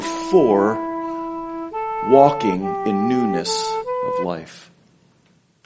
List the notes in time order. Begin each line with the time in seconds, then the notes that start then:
0.00 E4
1.71 A4
2.57 G4
3.43 A4
3.83 B4